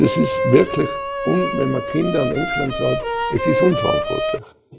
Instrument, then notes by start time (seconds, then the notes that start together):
violin
0.00 C5
0.66 C#5
2.00 D#5
2.34 F5
2.69 D#5
3.02 A#4
3.37 C5
3.70 D5
4.04 D#5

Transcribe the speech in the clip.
es ist wirklich, un, wenn man Kinder und Enkel und so hat, es ist unverantwortlich.